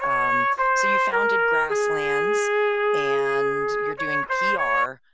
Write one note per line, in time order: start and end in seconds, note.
0.00 0.57 C#5
0.58 1.12 C5
1.12 1.69 A#4
1.69 3.97 G#4
3.97 4.25 C#5
4.29 4.57 C5
4.57 4.85 C#5